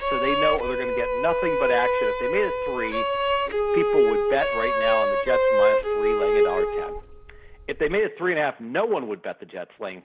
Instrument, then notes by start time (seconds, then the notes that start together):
violin
0.00 C#5
0.60 B4
2.91 C#5
3.51 G#4
4.39 C#5
5.26 C5
5.82 G#4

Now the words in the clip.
So they know they're going to get nothing but action. If they made it three, people would bet right now on the Jets minus three, laying a dollar ten. If they made it three and a half, no one would bet the Jets laying